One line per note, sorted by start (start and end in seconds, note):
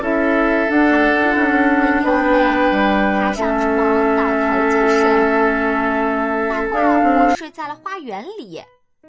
0.00 0.67 C#4
0.00 0.68 E4
0.00 2.01 A4
0.00 0.70 E5
0.68 3.34 D4
0.68 1.35 D4
0.68 2.03 F#5
1.35 2.02 C#4
2.03 2.70 B3
2.03 3.37 B4
2.03 3.34 G5
2.71 3.36 G3
3.34 6.69 A3
3.34 6.70 C#4
3.34 7.35 A4
3.34 6.67 E5
6.71 7.35 D4
6.71 7.02 D4
6.71 7.35 F5
7.02 7.35 C4